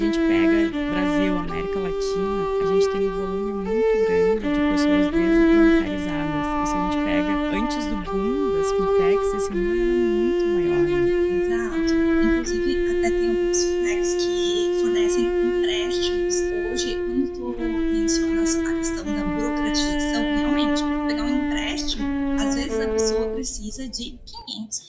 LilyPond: \new Staff \with { instrumentName = "viola" } { \time 4/4 \tempo 4 = 82 e'4 d'4 g'2~ | g'4 a'4 d'4 e'4 | d'2. g'4~ | g'4 f'2. |
e'4 f'2.~ | f'1 | e'2 d'2~ | d'2 cis'4 a4 | }